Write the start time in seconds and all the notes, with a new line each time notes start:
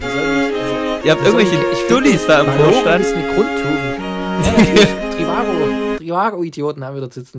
0.00 C#4 G#4 F5
0.49 C4 D#4 D#5
1.00 A#3 F4 A#4 C#5
1.98 C4 D#4 G#4 D#5
2.99 C#4 F5
3.97 F#3 A#4 D#5
4.99 G#3 C4 G#4